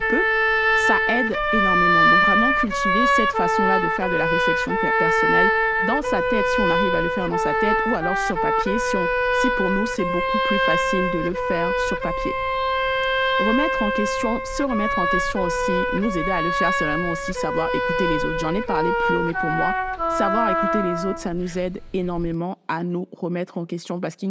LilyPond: \new Staff \with { instrumentName = "oboe" } { \time 4/4 \tempo 4 = 90 a'2 d''2 | cis''4 a'4 b'4 a'4~ | a'4 b'2 a'4 | g'8 a'8 b'2 c''4~ |
c''4 b'4 c''2~ | c''2 cis''4 b'4 | cis''2 b'2 | ais'4 fis'4 e'2 | }